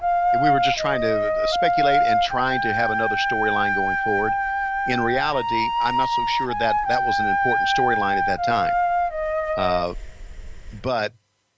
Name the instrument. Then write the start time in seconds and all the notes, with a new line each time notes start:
flute
0.00 F5
0.76 D#5
1.51 F5
2.29 G5
5.32 A#5
6.47 G#5
6.85 G5
8.36 F5
9.10 D#5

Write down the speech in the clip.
we were just trying to speculate and trying to have another storyline going forward. In reality, I'm not so sure that that was an important storyline at that time. Uh, but